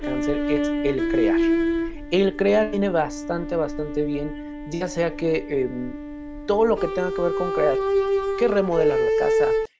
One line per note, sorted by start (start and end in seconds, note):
0.00 0.97 D4
0.97 1.94 E4
1.94 6.77 D4
6.77 8.70 G4
8.72 9.66 A4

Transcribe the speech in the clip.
cáncer, es el crear. El crear viene bastante, bastante bien, ya sea que em, todo lo que tenga que ver con crear, que remodelar la casa,